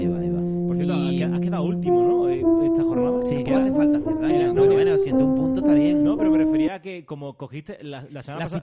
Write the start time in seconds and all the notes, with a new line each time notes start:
0.00 F3
1.85 F4
2.42 E4
2.93 B3
3.48 C4
3.73 D4
4.05 D#4
4.29 F4
4.54 G4
5.10 C4
5.61 D4
6.18 D#4